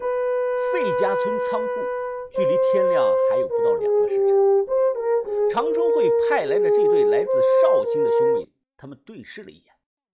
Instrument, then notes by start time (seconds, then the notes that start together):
horn
0.00 B4
2.34 C5
3.50 A#4
3.78 G#4
4.07 G4
4.67 C5
4.95 A#4
5.25 G#4
5.55 A#4
6.41 G#4
7.25 C5
7.83 A#4